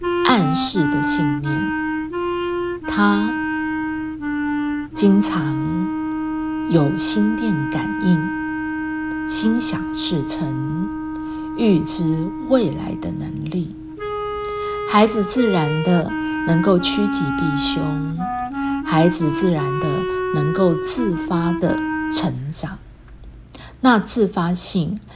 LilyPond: \new Staff \with { instrumentName = "clarinet" } { \time 4/4 \tempo 4 = 86 f'8 c'8 d'4 dis'4 f'4 | dis'2 d'4 dis'4~ | dis'1~ | dis'1~ |
dis'1 | gis'2 ais'4 dis'4 | cis'2 b8 cis'8 dis'8 e'8 | fis'2 e'16 dis'16 e'8 dis'4 | }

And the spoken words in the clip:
暗示的信念。他经常有心电感应、心想事成、预知未来的能力。孩子自然的能够趋吉避凶，孩子自然的能够自发的成长。那自发性